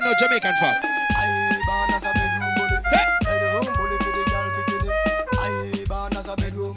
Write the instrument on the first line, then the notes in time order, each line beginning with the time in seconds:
trumpet
0.00 F5
0.42 G5
0.81 G#5
1.59 A#5
2.03 G#5
2.40 F#5
2.83 F5
3.24 D#5
3.66 C#5
4.87 D#5
5.26 B4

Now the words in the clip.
know Jamaican for? I born as a bedroom bully. Hey, Bedroom bully for the girl bikini. I born as a bedroom